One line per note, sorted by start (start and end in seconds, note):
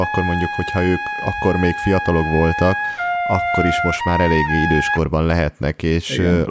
0.00 2.98 G#5
2.98 3.98 F5
3.99 4.48 A#5
4.48 4.98 G#5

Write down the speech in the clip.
akkor mondjuk, hogyha ők akkor még fiatalok voltak, akkor is most már eléggé időskorban lehetnek, és Igen.